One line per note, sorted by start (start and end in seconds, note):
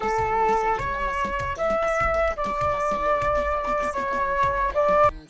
0.00 0.78 A4
0.78 1.56 C#5
1.57 2.36 E5
2.36 3.93 D5
3.93 4.72 C#5
4.74 5.09 D5